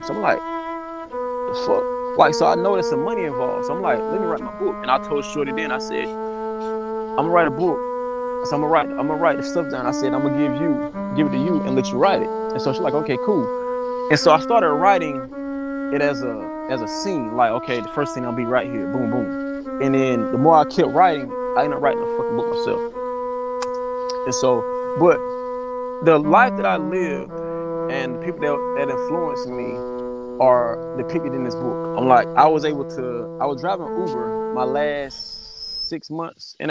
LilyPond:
\new Staff \with { instrumentName = "bassoon" } { \time 4/4 \tempo 4 = 55 e'4 b4 ais4 b8 a8 | gis4 a2 b4 | cis'4 d'4 g4 a4 | b4 c'4 cis'4 dis'4 |
e'4 cis'4 c'4 cis'8 b8 | ais4 b2. | g8 fis8 e4 b4 b,4 | e2. a4 | }